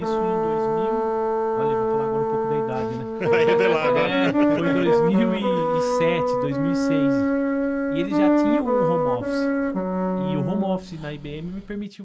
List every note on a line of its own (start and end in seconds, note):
0.00 3.24 A3
3.24 3.78 A#3
3.80 4.07 B3
4.07 4.32 C#4
4.32 4.59 D4
4.60 4.84 C#4
4.84 5.11 A#3
5.12 5.39 F#3
5.40 6.48 B3
6.48 8.09 C#4
8.09 8.63 D4
8.64 9.18 B3
9.19 9.73 C#4
9.73 10.81 F#3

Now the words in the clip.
isso em 2000. Olha, vou falar agora um pouco da idade, né? Vai revelar agora. É, foi 2007, 2006. E eles já tinham um home office. E o home office na IBM me permitiu